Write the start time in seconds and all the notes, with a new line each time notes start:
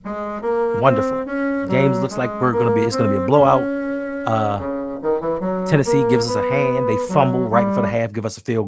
0.04 G#3
0.41 A#3
0.84 C4
1.26 C#4
1.67 F#3
2.09 G#3
2.51 A#3
2.91 C4
3.30 C#4
4.57 C#3
5.02 D#3
5.20 E3
5.39 F#3
5.85 A#3
6.26 B3
7.08 F#3
7.51 G3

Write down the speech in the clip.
Wonderful. Games looks like we're gonna be it's gonna be a blowout. Uh Tennessee gives us a hand, they fumble right before the half, give us a field